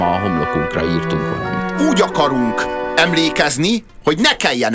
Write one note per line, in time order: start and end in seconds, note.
0.00 0.72 B3
0.00 0.70 F#4
0.00 1.40 B4
0.00 0.71 D5
0.70 1.40 E3
0.70 1.38 G4
0.70 2.11 C#5
1.38 2.09 F#3
1.38 1.73 F#4
1.38 2.10 A#4
1.73 2.08 E4
2.09 3.48 B3
2.09 3.50 D4
2.09 3.49 F#4
2.09 3.51 B4